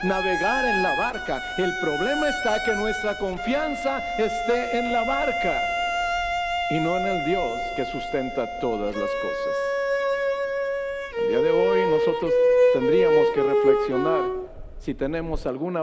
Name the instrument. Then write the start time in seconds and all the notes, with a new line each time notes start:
violin
0.00 G#5
1.13 F#5
3.36 F5
8.93 C#5
11.12 A#4
12.26 B4
12.79 A#4
13.34 G#4
13.90 F#4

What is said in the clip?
navegar en la barca. El problema está que nuestra confianza esté en la barca y no en el Dios que sustenta todas las cosas. El día de hoy nosotros tendríamos que reflexionar si tenemos alguna